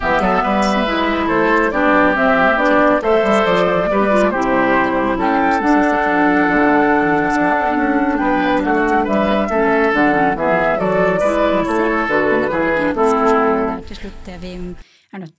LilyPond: <<
  \new Staff \with { instrumentName = "flute" } { \time 4/4 \tempo 4 = 139 e''2. c''4 | d''4 e''4 d''4 e''4 | d''2 c''2 | g''4 fis''2.~ |
fis''2. g''4 | fis''4 e''2 fis''4 | e''4 d''2 cis''4 | b'2 a'2 | }
  \new Staff \with { instrumentName = "oboe" } { \time 4/4 g'8 a'8 b'2 a'4 | g'2. c''4~ | c''4 b'4 g'2 | a'1~ |
a'2. b'4 | fis'4 b'4 a'2 | gis'4 a'4 b'4 a'4~ | a'4 gis'4 e'2 | }
  \new Staff \with { instrumentName = "clarinet" } { \time 4/4 b2 e'2 | d'4 c'4 d'4 a'4~ | a'4 g'8 f'8 e'2~ | e'4 d'2.~ |
d'1~ | d'2 cis'4 d'8 cis'8 | b4 fis'4 e'2 | fis'4 e'8 d'8 c'2 | }
  \new Staff \with { instrumentName = "bassoon" } { \time 4/4 e8 fis8 g4 gis4 a4 | b4 c'4 b4 a8 g8 | f4 g4 c2 | cis'4 d'2 d4~ |
d4 d'4 cis'4 b4 | a4 g4 a4 d4 | e4 fis4 gis4 a4 | d4 e4 a2 | }
>>